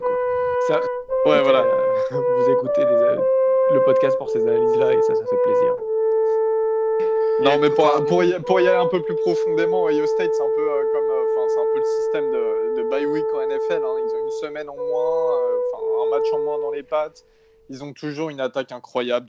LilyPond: \new Staff \with { instrumentName = "horn" } { \time 4/4 \tempo 4 = 114 b'2 c''2 | b'4 d''4 c''2 | a'2 b'4 a'4~ | a'1 |
b'4 a'2.~ | a'1~ | a'1 | b'2 a'2 | }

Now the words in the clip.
quoi. Ça, ouais, voilà. Euh, vous écoutez euh, le podcast pour ces analyses-là et ça, ça fait plaisir. Non, mais pour, pour, y, pour, y, aller un peu plus profondément, Ohio State, c'est un peu euh, comme, euh, enfin, c'est un peu le système de, de bye week en NFL. Hein. Ils ont une semaine en moins, euh, un match en moins dans les pattes. Ils ont toujours une attaque incroyable.